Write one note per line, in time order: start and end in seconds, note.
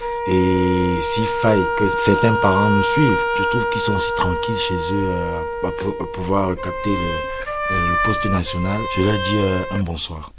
0.00 6.56 A#4
6.56 7.45 C5
7.45 8.39 D5
8.45 9.82 C5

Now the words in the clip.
Et s'il faille que certains parents nous suivent, je trouve qu'ils sont aussi tranquilles chez eux euh, à, pouvoir capter le, le, poste national. Je leur dis euh, un bonsoir.